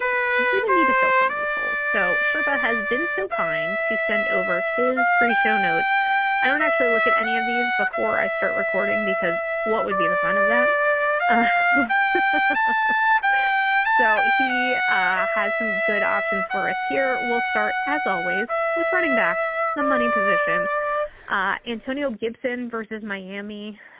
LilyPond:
\new Staff \with { instrumentName = "trumpet" } { \time 4/4 \tempo 4 = 91 b'4 c''4 d''2~ | d''4 e''2~ e''8 f''8 | g''2 e''4 fis''4 | e''2. d''4~ |
d''4 f''4 g''4 a''4 | g''4 a''8 g''8 fis''4 e''4~ | e''4 fis''2. | e''2 d''2 | }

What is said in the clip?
we're going to need to fill some of these holes. So Sherpa has been so kind to send over his pre-show notes. I don't actually look at any of these before I start recording because what would be the fun of that? Uh, so he uh, has some good options for us here. We'll start, as always, with running backs, the money position. Uh, Antonio Gibson versus Miami,